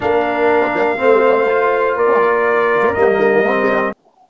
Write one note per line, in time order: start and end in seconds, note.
0.00 1.00 A#3
0.00 0.97 D4
0.00 0.99 A#4
0.00 1.97 F5
0.97 1.95 A3
0.97 1.46 C4
0.97 1.96 C5
1.48 2.95 F4
1.95 2.94 A#3
1.95 3.93 A#4
1.95 2.93 D5
2.93 3.93 G3
2.93 3.44 A#3
2.93 3.92 D#5
3.44 3.93 C4